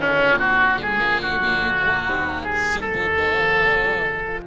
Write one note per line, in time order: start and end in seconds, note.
0.00 0.38 C#4
0.38 0.79 F#4
0.82 1.21 G#4
1.21 2.42 F#4
2.43 2.80 G#4
2.80 4.41 A4